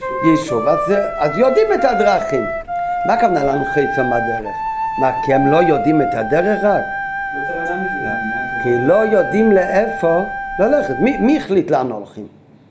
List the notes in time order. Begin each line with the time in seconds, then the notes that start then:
0.00 C5
0.47 D5
0.90 E5
1.77 F5
2.18 E5
2.67 F5
3.52 G5
4.44 A5
5.29 G5
5.72 F5
6.18 G5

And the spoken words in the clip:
יישוב, אז, אז יודעים את הדרכים. מה הכוונה להנחותם הדרך? מה, כי הם לא יודעים את הדרך רק? לא בשביל לא. זה. כי לא יודעים לאיפה ללכת. מי, מי החליט לאן הולכים?